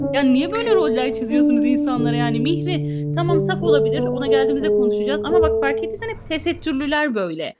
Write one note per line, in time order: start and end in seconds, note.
0.00 0.64 C#4
0.64 1.29 A3
1.29 1.95 D4
1.95 3.27 D3
3.28 3.61 G3
3.63 3.96 A3
3.96 4.25 B3
4.25 4.58 A3
4.59 5.25 G#3
5.29 5.95 A3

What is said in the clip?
Ya niye böyle roller çiziyorsunuz insanlara yani? Mihri tamam saf olabilir. Ona geldiğimizde konuşacağız. Ama bak fark ettiysen hep tesettürlüler böyle.